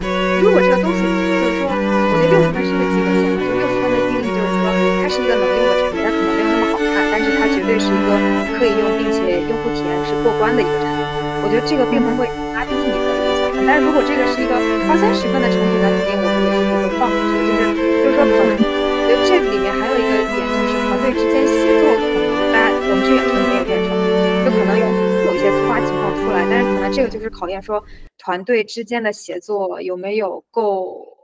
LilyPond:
<<
  \new Staff \with { instrumentName = "violin" } { \time 4/4 \tempo 4 = 71 cis''8 b'8 cis''4 b'4 ais'4 | b'4 cis''4 d''4 e''4 | fis''4 e''2 fis''4~ | fis''2. d''4 |
e''2 d''2 | e''4 c''4 d''4 e''4~ | e''4 c''4 d''4 e''4 | d''4 c''2 b'4 | }
  \new Staff \with { instrumentName = "violin" } { \time 4/4 b'4 ais'4 b'4 fis'4~ | fis'4 ais'4 b'4 a'4~ | a'4 b'4 a'2~ | a'2. g'4~ |
g'4 c''2 b'4~ | b'4 a'4 g'4. a'8 | b'4 a'4. g'4. | a'2 g'8 fis'8 g'4 | }
  \new Staff \with { instrumentName = "viola" } { \time 4/4 fis'4 e'4 d'4 cis'4 | d'4 fis'2 e'4 | d'8 cis'8 d'4 cis'4 d'4~ | d'1 |
c'8 d'8 e'4 a4 g'4 | e'2 d'4 c'4 | b4 e'4 d'4 c'8 b8 | a2 d'2 | }
  \new Staff \with { instrumentName = "cello" } { \time 4/4 fis2 g8 e8 fis4 | b,4 fis4 b4 cis'4 | d'4 g4 a4 d4~ | d2. b4 |
c'8 b8 a8 g8 fis4 g4 | gis4 a4 b4 c'4 | gis4 a4 b4 c'4 | fis2 d4 g4 | }
>>